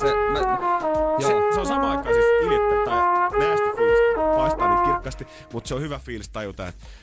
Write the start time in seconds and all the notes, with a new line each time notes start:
0.00 G#4
0.39 F#4
0.60 F4
0.81 D#4
1.23 G#4
1.63 C#4
2.05 A#4
2.46 G#4
2.89 F4
3.32 G#4
3.76 A#4
4.16 D#4
4.59 F4